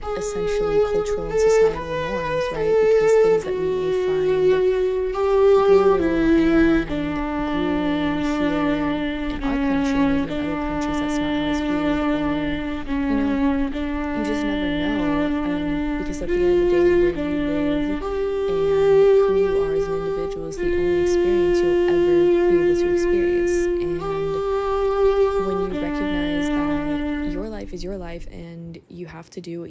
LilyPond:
\new Staff \with { instrumentName = "viola" } { \time 4/4 \tempo 4 = 70 gis'4. a'8 b'4 a'4 | fis'2 g'4 e'4 | d'2. cis'4 | d'2. cis'4 |
d'2. f'4 | d'4 g'2. | f'1 | g'2 d'2 | }